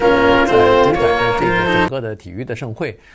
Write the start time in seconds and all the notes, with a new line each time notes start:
0.00 A#3 C#4 F4 A#4
0.47 A3 C4 C5
0.93 A#3 C#5
1.17 A#4
1.40 F3 F4 C5
1.64 D#4 A4